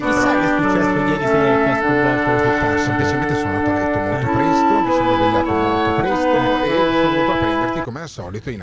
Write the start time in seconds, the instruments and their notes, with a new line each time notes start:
0.00 bassoon B3, clarinet D4, oboe F#4, flute D5
0.32 oboe G4
0.61 bassoon F#3, oboe A4
1.21 bassoon A3, clarinet C#4, flute E5
1.80 bassoon D3, clarinet D4, flute F#5
3.61 bassoon D4
4.21 bassoon C#4, clarinet E4, flute A5
4.84 bassoon B3, oboe B4, flute G#5
5.44 bassoon A3, oboe C#5, flute F#5
6.05 bassoon B3, clarinet D#4, oboe B4
6.65 bassoon E3, clarinet E4, flute G#5
7.26 bassoon E4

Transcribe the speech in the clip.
Chissà però- che è successo ieri sera che ti ha sconvolto così tanto. Semplicemente sono andato a letto molto Eh. presto, mi sono svegliato molto presto e sono venuto a prenderti come al solito in